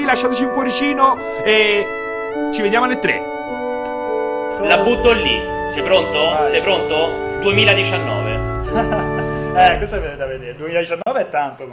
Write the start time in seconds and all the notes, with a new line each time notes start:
0.00 B3 F#4 B4 D5
1.15 C#4 E4 A4 E5
2.31 D4 F#5
2.89 C#4
3.46 B3 B4
4.05 A3
4.60 G3 A4 A5
5.23 F#3
5.74 G3 B4 E5
6.32 A3 A4 F#5
6.95 G4
7.50 A2 C#4 E5
8.07 F#4
8.65 D3 A3 D5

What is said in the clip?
Lasciateci un cuoricino e ci vediamo alle 3. La butto lì. Sei pronto? Vai. Sei pronto? 2019. eh, questo è da vedere. 2019 è tanto.